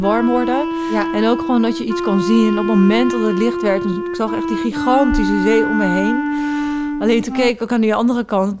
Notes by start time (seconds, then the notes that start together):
0.01 E4
1.87 F4
4.23 E4
4.70 D4
7.27 C4